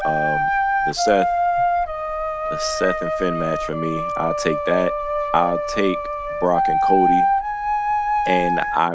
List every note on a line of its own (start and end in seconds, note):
0.00 0.92 G5
0.96 1.85 F5
1.85 3.70 D#5
3.71 6.48 D5
6.50 7.40 G5
7.40 8.77 G#5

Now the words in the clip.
Um, the Seth, the Seth and Finn match for me. I'll take that. I'll take Brock and Cody, and I